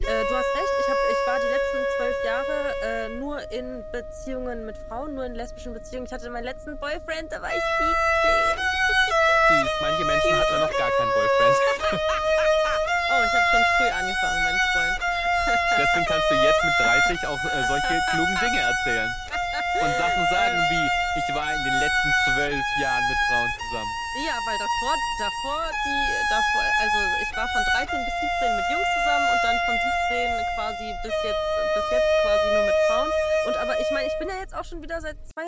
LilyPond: \new Staff \with { instrumentName = "violin" } { \time 4/4 \tempo 4 = 56 cis''2. dis''4~ | dis''2. e''4 | fis''8 e''8 dis''4 cis''4 dis''4 | f''4 fis''4 f''4 dis''8 f''8 |
fis''2 f''2 | fis''4 gis''4 ais''2 | gis''4. fis''8 f''2~ | f''4 dis''2. | }